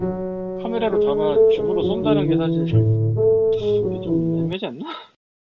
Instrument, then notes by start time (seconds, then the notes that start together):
tuba
0.00 F#3
0.89 G#3
1.33 A3
1.57 G#3
1.82 F#3
2.02 D3
2.25 E3
2.71 A2
3.16 A3
3.59 G#3
3.83 F#3
4.06 E3